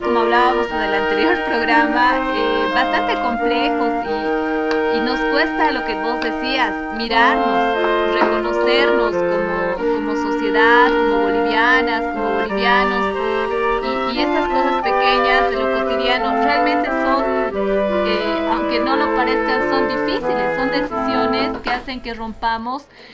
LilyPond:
<<
  \new Staff \with { instrumentName = "flute" } { \time 4/4 \tempo 4 = 89 d''4 g''2. | f''2 g''2~ | g''2~ g''8 f''4 dis''8~ | dis''8 d''4 c''4 ais'4.~ |
ais'8 f''2 ais''4.~ | ais''4 a''4 g''8 f''8 e''4 | f''4 e''4 d''4 e''8 d''8 | c''8 b'8 c''4 b'4 a'4 | }
  \new Staff \with { instrumentName = "oboe" } { \time 4/4 ais'2. c''4~ | c''4 ais'2.~ | ais'2~ ais'8 c''4.~ | c''8 ais'4 a'4 ais'4.~ |
ais'2 c''8 d''4 c''8 | d''8 e''8 f''8 e''8 d''4 c''8 b'8 | a'4 g'8 a'8 b'2 | a'2 gis'4 e'4 | }
  \new Staff \with { instrumentName = "clarinet" } { \time 4/4 f'4 dis'2.~ | dis'4 d'4 dis'2~ | dis'2~ dis'8 c'4 f'8~ | f'2~ f'8 d'4.~ |
d'2~ d'8 g'4.~ | g'4 f'4 g'2 | c'8 d'8 e'8 fis'8 g'8 f'8 e'4~ | e'4 f'8 d'8 b8 c'16 d'16 c'4 | }
  \new Staff \with { instrumentName = "bassoon" } { \time 4/4 ais4 dis4 dis'8 d'8 c'8 ais8 | gis4 ais4 dis2~ | dis8 dis'2 a4.~ | a8 ais4 f4 ais4.~ |
ais2 a8 g4 a8 | ais8 c'8 d'8 c'8 b4 c'4 | a8 b8 c'4 g4 gis4 | a4 d4 e4 a,4 | }
>>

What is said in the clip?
como hablábamos en el anterior programa, eh, bastante complejos y, y nos cuesta lo que vos decías, mirarnos, reconocernos como, como sociedad, como bolivianas, como bolivianos, y, y estas cosas pequeñas de lo cotidiano realmente son, eh, aunque no lo parezcan, son difíciles, son decisiones que hacen que rompamos